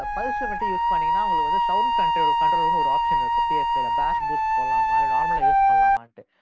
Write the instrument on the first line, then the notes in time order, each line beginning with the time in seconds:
flute
0.00 G#5
0.59 A#5
4.19 A5
5.39 G5